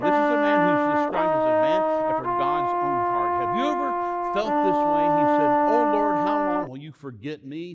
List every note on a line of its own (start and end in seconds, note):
0.01 1.12 D4
1.14 2.23 D#4
2.23 4.44 F4
4.44 6.67 D4